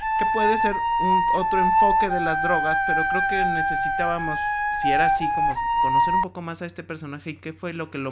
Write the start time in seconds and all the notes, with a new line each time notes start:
0.00 A5
0.70 A#5
1.39 A5
2.08 G5
4.15 G#5
4.83 G5
5.18 G#5
5.55 A#5